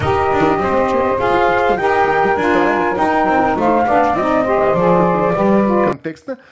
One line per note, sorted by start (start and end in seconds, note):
0.00 0.30 D#4
0.00 1.17 G4
0.00 0.59 A#4
0.00 1.19 D#5
0.32 0.58 D4
0.58 1.17 C4
0.58 1.79 C5
1.17 1.78 F4
1.17 1.76 G#4
1.17 1.76 F5
1.76 2.36 D#4
1.76 2.36 G4
1.76 3.58 A#4
1.76 2.36 G5
2.36 2.95 D4
2.36 2.94 F4
2.36 2.95 G#5
2.94 3.83 D#4
2.94 3.26 D#4
2.94 3.56 G5
3.26 3.56 C4
3.56 3.86 A3
3.56 3.85 C5
3.56 4.16 F5
3.85 4.14 B3
3.85 4.16 D4
3.85 4.44 D5
4.14 4.73 C4
4.14 4.46 D#4
4.14 4.74 D#5
4.44 4.75 G4
4.44 5.33 C5
4.74 5.33 F3
4.74 5.34 G#4
4.74 5.93 D5
5.34 5.93 G3
5.34 5.64 G4
5.34 5.93 B4
5.64 5.93 F4